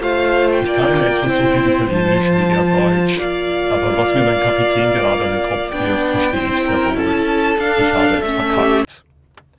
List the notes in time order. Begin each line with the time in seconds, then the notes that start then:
0.00 A3 F4 C5 F5
0.52 G5
0.64 A#3 D5
1.25 C4 E4 C5
1.89 F3 F4 A5
3.17 A#3 D5 F5
5.71 B3 D4 G5
6.31 C4 E4 C5
6.66 A#4
6.93 C#4 A4 A5
7.58 D4 F5
8.21 A3 C#4 E5
8.55 G4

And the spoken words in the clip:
Ich kann in etwa so viel Italienisch wie er Deutsch, aber was mir mein Kapitän gerade an den Kopf wirft, verstehe ich sehr wohl. Ich habe es verkackt.